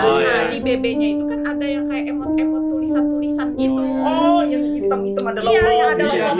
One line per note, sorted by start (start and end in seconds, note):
0.00 0.29 A3
0.29 0.61 A#3
0.62 0.92 C4
0.92 2.21 D4
2.24 2.88 D#4
2.88 3.53 D4
3.56 4.17 C4
4.17 4.79 D4
4.79 5.44 G3
5.45 6.10 A3